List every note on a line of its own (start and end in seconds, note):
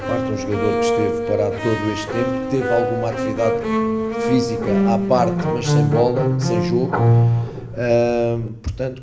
0.00 0.51 C4
0.52 1.55 A#3
1.57 2.09 D#4
2.10 2.59 C4
2.59 3.11 B3
3.12 3.36 C4
3.36 3.62 A#3
3.62 4.10 A3
4.10 4.62 A#3
4.64 5.15 G3
5.15 5.41 F3
5.42 5.67 D#3
5.67 5.92 D3
5.92 6.17 D#3
6.17 6.41 C3
6.41 6.93 F3
6.96 7.47 A#2